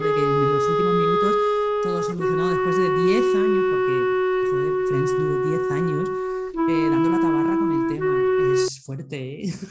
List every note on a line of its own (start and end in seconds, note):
0.00 2.14 G#4
2.18 6.51 F#4
6.53 7.97 E4
7.97 8.68 F#4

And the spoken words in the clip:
De que en los últimos minutos todo solucionado después de 10 años, porque, joder, Friends duró 10 años, eh, dando la tabarra con el tema. Es fuerte, ¿eh?